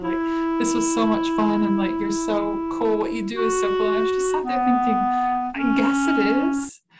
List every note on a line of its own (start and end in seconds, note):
0.02 3.33 E4
3.33 4.43 F#4
4.43 5.54 B3
5.55 6.66 C#4